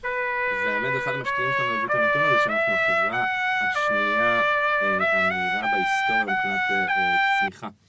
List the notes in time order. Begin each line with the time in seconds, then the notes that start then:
0.03 B4
1.24 C#5
1.88 D5
2.48 E5
3.12 F#5
3.74 D5
4.99 E5
5.30 F#5
5.62 G5
6.27 F#5
6.88 G5